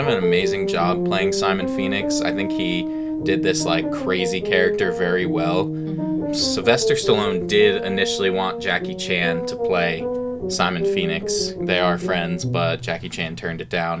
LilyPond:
\new Staff \with { instrumentName = "tuba" } { \time 4/4 \tempo 4 = 150 ais8 a8 g4 f4 g4 | c'4 d'4 dis'2 | dis4 dis'8 d'8 c'8 ais8 gis4 | ais4 dis2 dis'8 d'8 |
c'8 ais8 a8 g8 a8 f8 ais4~ | ais2 fis4 b4 | ais4 b4 fis4 g4 | gis8 fis8 f4 fis4 b,4 | }